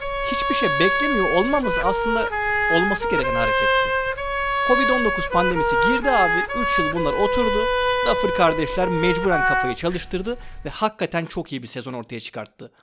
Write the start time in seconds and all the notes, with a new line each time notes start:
0.00 C#5
1.63 B4
1.84 A#4
2.30 G#4
3.00 A#4
3.22 C5
4.16 C#5
5.30 B4
5.54 A#4
6.02 G#4
6.48 C#5
6.95 B4
8.80 A#4
9.29 F#4